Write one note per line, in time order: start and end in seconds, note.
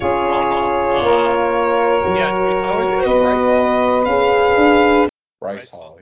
0.00 1.01 C#4
0.00 2.01 F4
0.00 1.02 G#4
0.00 3.02 C#5
1.01 2.03 A#3
1.01 3.05 A#4
2.01 3.05 F#3
2.01 4.05 F#4
3.03 4.06 B3
3.03 5.08 B4
3.03 4.04 D#5
4.04 4.56 C#4
4.04 5.09 G#4
4.04 5.06 F5
4.56 5.06 D4